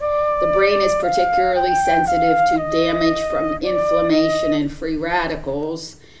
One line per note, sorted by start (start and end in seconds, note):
0.00 1.02 D5
1.02 1.53 F5
1.55 2.06 G5
2.06 2.56 F5
2.56 3.59 D#5
3.62 4.09 D5
4.09 4.61 D#5